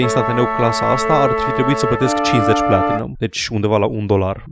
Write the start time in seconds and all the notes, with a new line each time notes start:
0.00 A3 A4 C#5 E5
1.99 D4 D5 F5